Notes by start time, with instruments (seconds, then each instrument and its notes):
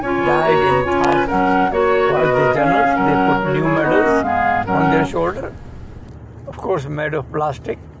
0.00 bassoon C#4, clarinet F4, oboe C#5, flute G#5
0.22 bassoon B3
0.40 bassoon A#3, clarinet F#4, flute A#5
0.66 bassoon B3
0.84 bassoon C#4, clarinet F4, flute G#5
1.06 oboe B4
1.27 bassoon F#3, clarinet C#4, oboe A#4, flute F#5
1.71 bassoon A#3, clarinet F#4, flute C#5, oboe C#5
2.13 bassoon B3, oboe B4, flute D#5
2.33 oboe A#4
2.54 clarinet C#4, bassoon C#4, oboe G#4, flute F5
2.95 bassoon F#3, oboe A#4, flute F#5
3.42 clarinet F#4, flute C#5
3.62 clarinet E4, oboe G#4
3.80 bassoon B3, clarinet D#4, oboe F#4, flute D#5
4.01 bassoon A#3, clarinet C#4
4.22 bassoon G#3, clarinet B3, oboe G#4, flute F5
4.65 bassoon F#3, clarinet C#4, oboe A#4, flute F#5